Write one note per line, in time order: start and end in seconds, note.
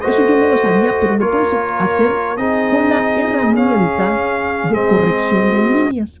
0.00 1.21 A3
0.00 1.19 F#4
0.00 1.18 C5
0.00 1.18 D#5
1.19 2.36 A#3
1.19 2.37 F4
1.19 2.37 A#4
1.19 2.37 C#5
2.36 3.53 C4
2.36 3.56 D#4
2.36 5.32 G#4
2.36 3.54 D#5
3.53 4.71 C#4
3.53 4.73 C#4
3.53 4.73 F5
4.73 5.90 G#3
4.73 5.90 C4
4.73 5.91 D#5
5.32 5.91 F#4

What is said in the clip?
eso yo no lo sabía, pero lo puedes hacer con la herramienta de corrección de líneas